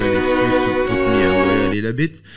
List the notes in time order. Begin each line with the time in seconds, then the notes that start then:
0.00 B3 D#4 F#4 B4
0.86 A#3 C#4 C#5